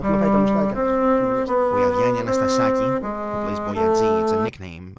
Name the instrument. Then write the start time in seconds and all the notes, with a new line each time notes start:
bassoon
0.02 G3
0.74 C4
1.47 B3
2.26 C4
3.01 G#3
3.74 A3